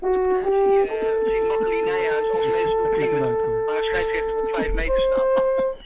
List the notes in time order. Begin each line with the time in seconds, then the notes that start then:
0.02 F#4
0.43 G4
0.89 A4
4.86 C5